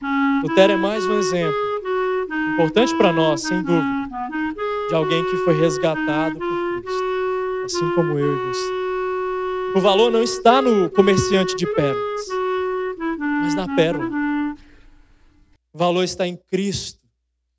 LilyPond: \new Staff \with { instrumentName = "clarinet" } { \time 4/4 \tempo 4 = 132 cis'4 e'4 fis'4 gis'4 | fis'4 dis'4 e'4. dis'8 | cis'4 b8 dis'8 gis'4 fis'4~ | fis'4 dis'4 f'4 fis'4~ |
fis'4 f'4 fis'2~ | fis'2. gis'4 | fis'4. gis'16 a'16 gis'4 fis'4~ | fis'8 e'8 d'4 cis'8 d'16 e'16 d'4 | }